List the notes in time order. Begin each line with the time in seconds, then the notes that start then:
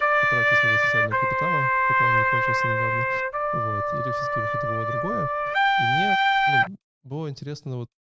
0.00 D5
1.11 C5
3.32 D5
5.54 G5